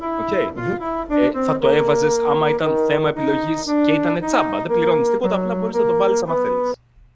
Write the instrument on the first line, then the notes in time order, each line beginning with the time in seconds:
bassoon
0.00 E4
0.56 F4
0.79 E4
1.08 D4
1.33 C4
1.60 A#3
2.60 D#3
3.15 D#4
3.66 D4
4.21 D#4
4.68 A#3
5.22 F#3
5.72 A#3
6.26 B3